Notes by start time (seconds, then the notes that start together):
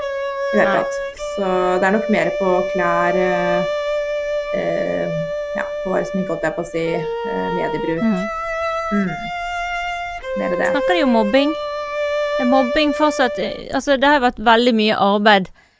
0.00 C#5
1.17 D5
6.83 A#4
7.97 E5
9.06 F5
10.22 C5
11.35 D5